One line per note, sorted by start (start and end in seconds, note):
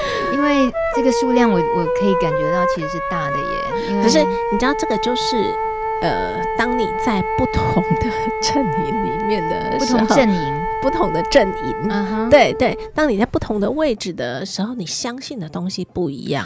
0.00 0.69 C#5
0.73 0.93 E5
0.93 1.84 A#4
1.84 2.30 B4
2.30 2.77 C5
2.80 3.70 C#5
3.70 4.62 A#4
4.63 12.94 A4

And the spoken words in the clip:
因为这个数量我我可以感觉到其实是大的耶，可是你知道这个就是。呃，当你在不同的阵营里面的，不同阵营，不同的阵营，uh huh. 对对，当你在不同的位置的时候，你相信的东西不一样。